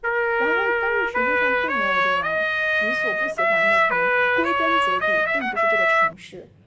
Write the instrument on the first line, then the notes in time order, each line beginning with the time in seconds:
trumpet
0.03 A#4
1.13 B4
1.68 C#5
2.22 D#5
3.37 E5
3.90 B4
4.44 C#5
5.00 D#5
5.26 E5
5.40 F#5
5.55 E5